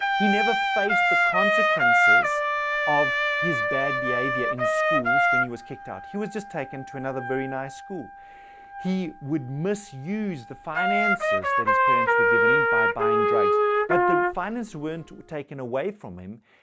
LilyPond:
\new Staff \with { instrumentName = "trumpet" } { \time 4/4 \tempo 4 = 134 g''2 f''4 dis''4 | f''4 d''2.~ | d''2~ d''16 dis''4 f''8.~ | f''16 g''2.~ g''8.~ |
g''1~ | g''1 | f''4 dis''8 cis''8 c''4 ais'4~ | ais'4 gis'2 f'4 | }